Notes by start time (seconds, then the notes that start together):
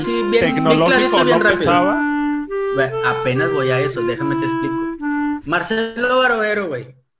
0.00 F4
0.39 C4
0.81 F4
1.64 D4
2.47 G4
2.89 A4
3.33 G4
3.94 F4
4.16 E4
4.97 D4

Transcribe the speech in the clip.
así bien, bien tecnológico clarito y bien no rápido. pesaba. Apenas voy a eso, déjame te explico. Marcelo Barovero, güey,